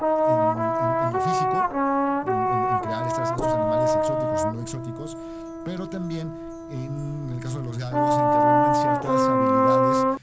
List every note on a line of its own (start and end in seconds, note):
0.00 0.56 D#4
0.56 1.13 E4
1.13 1.69 F#4
1.69 2.26 C#4
2.26 2.82 F#4
2.82 3.39 E4
3.40 4.53 D#4
4.53 7.90 E4
7.90 9.04 D4
9.05 10.17 C4